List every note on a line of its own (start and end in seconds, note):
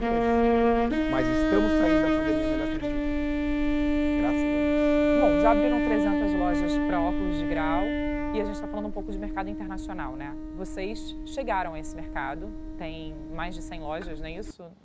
0.00 0.91 A#3
0.91 2.78 D#4
2.80 8.89 D4
8.89 14.51 D#4